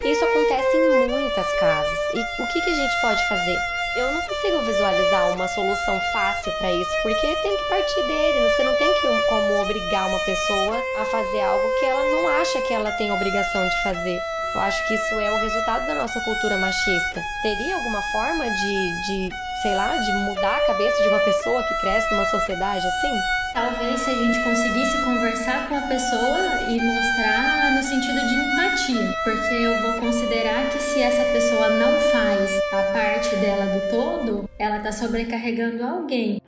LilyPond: \new Staff \with { instrumentName = "violin" } { \time 4/4 \tempo 4 = 56 ais'8 c''8 d''4 f''2 | d''4 f''4 dis''4 d''4~ | d''4 dis''4 c''2 | f''4 e''2 fis''4 |
gis''2 fis''4 d''4 | e''4 fis''4 e''2 | fis''4 g''4 fis''4 e''4 | d''1 | }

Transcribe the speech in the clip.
Isso acontece em muitas casas. E o que, que a gente pode fazer? Eu não consigo visualizar uma solução fácil para isso, porque tem que partir dele. Você não tem que, como obrigar uma pessoa a fazer algo que ela não acha que ela tem obrigação de fazer. Eu acho que isso é o resultado da nossa cultura machista. Teria alguma forma de, de, sei lá, de mudar a cabeça de uma pessoa que cresce numa sociedade assim? Talvez se a gente conseguisse conversar com a pessoa e mostrar no sentido de empatia, porque eu vou considerar que se essa pessoa não faz a parte dela do todo, ela tá sobrecarregando alguém.